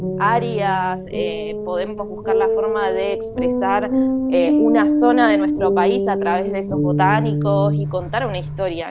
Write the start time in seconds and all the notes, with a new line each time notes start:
0.00 F#3
1.13 G#3
2.23 A3
3.35 B3
3.89 C4
4.44 D4
5.58 G3
6.70 D3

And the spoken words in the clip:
áreas, eh, podemos buscar la forma de expresar eh, una zona de nuestro país a través de esos botánicos y contar una historia,